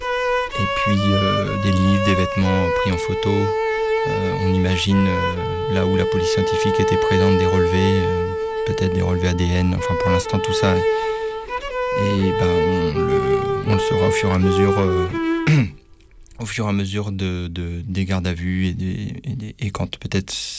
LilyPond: \new Staff \with { instrumentName = "violin" } { \time 4/4 \tempo 4 = 123 b'4 cis''4 d''4 cis''4~ | cis''4 b'4 a'2~ | a'2 b'4 a'4~ | a'1~ |
a'1 | b'4 a'2~ a'8 b'16 cis''16 | b'4 a'4. g'4. | a'4. g'4 fis'8 e'4 | }